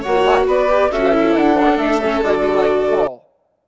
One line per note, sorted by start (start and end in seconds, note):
0.00 0.68 F#4
0.00 0.44 C#5
0.00 0.46 F#5
0.06 0.46 A#3
0.46 0.90 B3
0.46 0.91 B4
0.46 0.92 D5
0.68 0.90 G4
0.91 1.35 C#4
0.91 1.13 F#4
0.91 3.07 A4
0.91 1.35 E5
1.13 1.56 E4
1.35 1.77 D4
1.35 1.78 F#5
1.57 2.01 D4
1.77 2.20 A3
1.77 2.22 E5
2.02 2.23 C#4
2.21 3.07 D3
2.21 3.07 F#4
2.21 3.07 D5